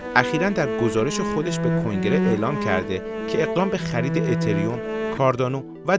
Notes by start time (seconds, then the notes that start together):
0.00 B3
0.49 A3
0.99 G#3
1.41 E3
1.92 F#3
2.37 G#3
2.83 A3
3.78 E3
4.70 A3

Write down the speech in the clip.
اخیرا در گزارش خودش به کنگره اعلام کرده که اقدام به خرید اتریوم، کاردانو و